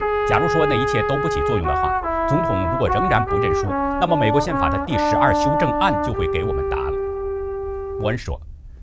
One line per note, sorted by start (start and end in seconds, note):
0.00 1.62 G#4
1.63 2.03 F#4
2.03 2.85 E4
2.87 3.27 F#4
3.27 3.67 G4
3.67 4.06 C#4
4.06 4.47 D4
4.49 4.89 C#4
4.90 6.12 D4
6.12 8.15 G4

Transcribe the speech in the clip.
假如说那一切都不起作用的话，总统如果仍然不认输，那么美国宪法的第十二修正案就会给我们答案了。伯恩说，